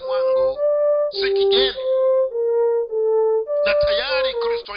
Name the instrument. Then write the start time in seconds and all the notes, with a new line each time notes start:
horn
0.00 C5
0.55 D5
1.13 G4
1.74 C5
2.30 A#4
2.89 A4
3.46 D5
4.08 C5
4.32 A#4